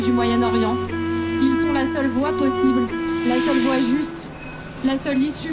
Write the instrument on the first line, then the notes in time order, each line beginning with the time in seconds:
violin
0.00 F#4
0.90 E4
2.22 F#4
2.90 E4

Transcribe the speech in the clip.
du Moyen-Orient ils sont la seule voie possible, la seule voie juste, la seule issue